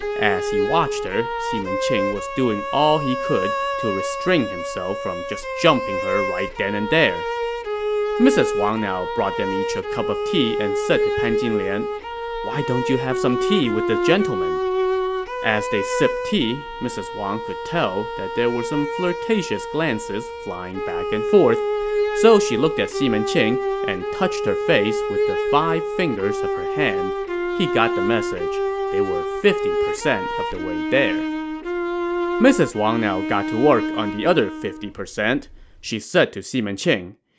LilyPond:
\new Staff \with { instrumentName = "violin" } { \time 4/4 \tempo 4 = 55 gis'4 ais'8 c''8 cis''2~ | cis''4 c''4 ais'4 gis'4 | ais'4 gis'2 ais'4 | fis'8 f'8 fis'4 b'4 ais'4~ |
ais'2. gis'4~ | gis'4 g'4 gis'2 | g'4 f'4 g'4 gis'8 ais'8 | dis'4 f'4 dis'2 | }